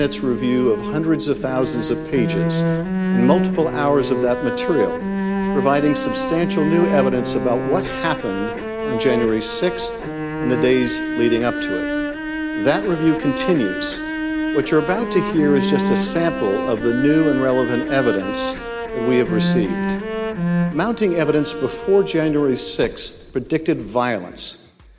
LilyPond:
\new Staff \with { instrumentName = "cello" } { \time 4/4 \tempo 4 = 84 gis2 dis4 e4 | fis4 b,4 b4 g4 | c'4 g4 c4 c'8 ais8 | a4 ais4 dis4 dis'4 |
d'4 dis'4 ais8 c'8 d'8 dis'8~ | dis'8 ais8 gis8 g4 c'4 d'8~ | d'8 dis'8 d'8 c'8 ais8 a8 f8 g8 | a8 f8 ais2. | }